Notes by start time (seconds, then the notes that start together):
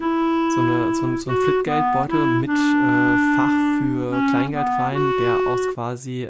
0.00 E4
1.25 F#4
1.64 B3
2.07 E4
2.44 D4
4.08 C#4
4.51 B3
4.91 F#4